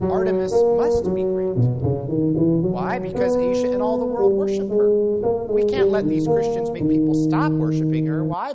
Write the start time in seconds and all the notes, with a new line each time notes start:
0.00 F#3
0.51 A#3
1.04 F#3
1.55 B2
1.82 C#3
2.08 D#3
2.36 E3
2.62 F#3
3.14 B3
4.18 G3
4.69 G#3
5.22 A#3
5.47 G#3
5.76 G3
6.01 D#3
6.26 A#3
6.79 D#3